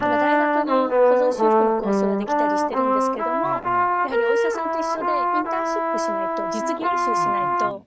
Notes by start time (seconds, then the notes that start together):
0.00 D4
0.67 C4
0.89 B3
1.38 A3
1.83 G3
2.26 D4
2.73 C4
3.17 E4
3.64 F4
4.11 A#4
4.54 E4
5.00 F4
5.45 E4
6.83 F4